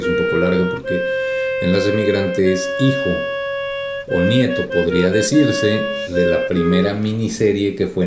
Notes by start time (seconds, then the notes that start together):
0.00 A#4
0.83 C5
2.43 C#5
4.07 C5
4.47 C#5
4.69 C5
4.88 A#4
5.09 C5
5.31 C#5
6.12 C5
6.52 G#4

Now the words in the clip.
es un poco larga porque Enlace Migrante es hijo o nieto, podría decirse, de la primera miniserie que fue